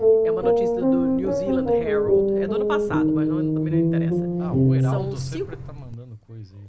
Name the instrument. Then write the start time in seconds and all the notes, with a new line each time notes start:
tuba
0.00 A3
0.42 A#3
0.81 C4
1.25 C#4
1.45 C4
1.66 A#3
1.84 G#3
2.07 G3
2.47 G#3
2.90 D#3
3.69 E3
4.09 F3
4.52 C3